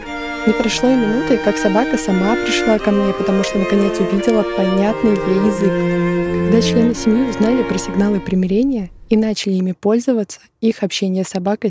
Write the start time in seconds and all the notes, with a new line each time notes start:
0.00 A#3 D4 A#4 F5
0.72 D#3 D#4 G5
1.41 D#4
2.08 D4 F4 F5
2.78 C4 G4 C5 D#5
3.16 A#3
3.51 A3 F4
4.18 A#3 A#4 D5
4.84 D#3 G4 C5
5.55 F3 F4
6.25 F2 A4
6.59 D#4
6.92 A#2 C#4 F4 A#4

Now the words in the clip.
Не прошло и минуты, как собака сама пришла ко мне, потому что наконец увидела понятный ей язык. Когда члены семьи узнали про сигналы примирения и начали ими пользоваться, их общение с собакой